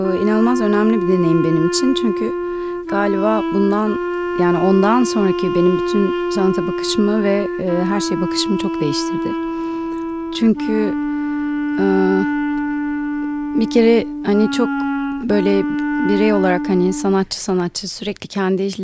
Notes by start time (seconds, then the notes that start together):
0.00 F4
2.84 E4
3.82 F4
7.65 E4
10.54 D4
14.28 C#4
15.26 D4